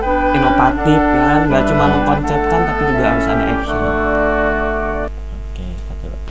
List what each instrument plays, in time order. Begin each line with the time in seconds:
0.00 bassoon B3, clarinet D4, oboe B4, flute G5
0.39 bassoon C#4
0.75 bassoon D4, oboe A4, flute F#5
1.48 bassoon G3, oboe B4, flute E5
1.84 flute F#5
2.01 flute G5
2.21 bassoon A3, oboe A4, flute F#5
2.57 clarinet B3
2.90 bassoon A2, clarinet C#4, flute E5
3.31 oboe G4
3.47 flute D5
3.64 bassoon D3, clarinet A3, oboe F#4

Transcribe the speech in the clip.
inovatif ya kan nggak cuma Ya. mengkonsepkan tapi juga harus ada action Oke, satu.